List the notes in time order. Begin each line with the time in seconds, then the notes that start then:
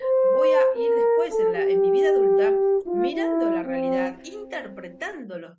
0.00 C5
0.75 A#4
1.30 A4
1.53 G4
2.86 F4
3.11 E4
3.63 C4